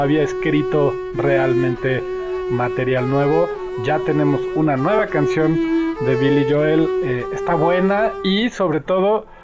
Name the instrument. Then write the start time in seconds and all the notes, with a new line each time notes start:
viola
0.00 F#4
1.14 F4
1.77 F#4
2.97 G#4
3.55 F#4
4.77 G4
5.08 F#4
5.39 E4
5.96 A4
6.59 F#4
7.19 G4